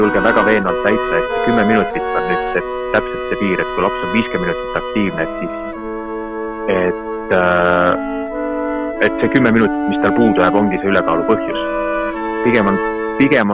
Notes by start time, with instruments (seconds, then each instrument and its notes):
0.00 bassoon B2, clarinet D#4, oboe F#4, flute B4
0.63 bassoon B3, clarinet F#4, oboe B4, flute D#5
1.25 bassoon A#3, clarinet G#4, flute F5
1.59 bassoon G#3
1.88 bassoon A#3, clarinet F#4, oboe C#5, flute F#5
2.53 bassoon B3, oboe B4, flute D#5
5.07 bassoon G#3, clarinet E4, flute E5
5.72 bassoon A3, oboe A4, flute C#5
7.65 clarinet C#4, flute E5
8.29 bassoon B3, clarinet D4
8.93 bassoon C#4, clarinet E4
9.57 clarinet D4, bassoon D4, flute F#5
10.85 bassoon C#4, clarinet E4, flute E5
11.47 bassoon G#3, oboe B4, flute D5
12.10 bassoon A3, oboe A4, flute C#5